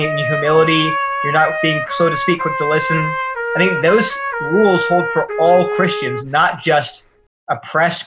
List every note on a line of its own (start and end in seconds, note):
0.00 0.44 D#5
0.44 1.38 C#5
1.38 1.86 D#5
1.87 2.36 C#5
2.38 3.35 C5
3.35 3.84 A#4
3.86 4.09 C5
4.09 4.32 C#5
4.32 5.29 A#4
5.29 6.26 G#4